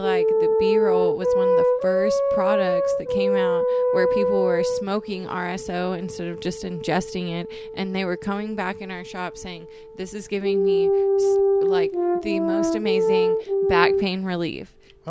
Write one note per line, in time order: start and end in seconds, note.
0.00 1.20 A4
1.20 1.79 B4
1.79 3.01 C#5
3.05 4.87 B4
4.87 10.38 A4
10.40 11.92 G4
11.92 12.21 F4
12.21 12.82 E4
12.82 13.43 A4
13.46 14.07 G4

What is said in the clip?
like the B roll was one of the first products that came out where people were smoking RSO instead of just ingesting it, and they were coming back in our shop saying, "This is giving me." Like the most amazing back pain relief. Oh,